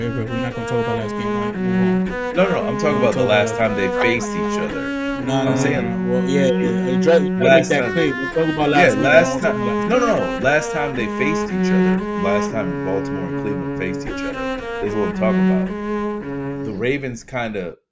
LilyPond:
\new Staff \with { instrumentName = "cello" } { \time 4/4 \tempo 4 = 115 cis'8 c'8 ais4 gis4 fis4 | b8 ais8 gis4 ais4 b4 | gis4 cis'4 cis4 fis4~ | fis2. fis'8 f'8 |
dis'8 cis'8 c'4 gis4 cis'8 c'8 | ais4 gis4 fis4 gis4 | cis2. cis'8 c'8 | ais8 gis8 fis4 gis4 cis4 | }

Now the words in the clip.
Hey, bro. We're not gonna talk about last game. Right? Move on. No, no, no. I'm talking about the about last last time they faced each other. No, no, I'm no, saying- no, no. Well, yeah, yeah. Address, Last make that time. clear. We'll talk about last yeah, week. Last time. about last No, no, no. Last time they faced each other. Last time Baltimore and Cleveland faced each other. This is what I'm talking about. The Ravens kind of